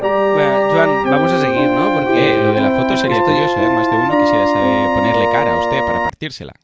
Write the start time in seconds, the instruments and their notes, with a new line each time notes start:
0.00 tuba G3, trombone G4, horn D5, trumpet A#5
1.03 tuba C4, horn C5, trumpet G5
1.55 tuba D4, trombone F4
2.05 tuba E4, trombone G4
2.56 tuba C4, trombone E4
3.05 tuba F4, trombone F4, trumpet A5
3.57 tuba E4
4.09 tuba D4, horn D5, trumpet A#5
4.60 tuba C4
5.11 tuba A#3